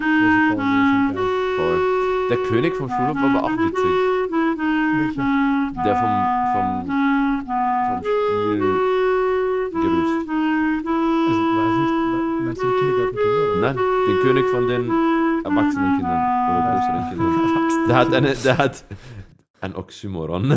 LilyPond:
\new Staff \with { instrumentName = "clarinet" } { \time 4/4 \tempo 4 = 105 dis'4 cis'4 fis'2~ | fis'4 b8 cis'8 dis'16 e'16 fis'4 e'8 | dis'4 cis'4 b2 | cis'4 b4 gis'4 fis'4~ |
fis'4 e'4 dis'4 e'4~ | e'2 fis'4 gis'4 | fis'2 e'4 d'8 cis'8 | b2 e'2 | }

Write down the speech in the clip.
große Pause war schon geil. Voll. Der König vom Schulhof war aber auch witzig. Welcher? Der vom, vom, vom Spielgerüst. Also war es nicht, meinst du die Kindergartenkinder oder was? Nein, den König von den erwachsenen Kindern oder Weiß- größeren Kindern. Der hat eine, der hat ein Oxymoron.